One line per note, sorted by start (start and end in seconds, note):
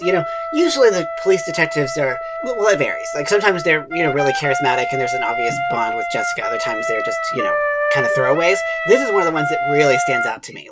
0.00 3.90 E5
3.90 4.14 F5
4.17 4.42 G5
4.43 6.39 F5
6.40 7.37 E5
7.37 8.35 D5
8.35 9.33 E5
9.34 10.31 F5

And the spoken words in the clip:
You know, usually the police detectives are, well, it varies. Like sometimes they're, you know, really charismatic and there's an obvious mm-hmm. bond with Jessica. Other times they're just, you know, kind of throwaways. This is one of the ones that really stands out to me.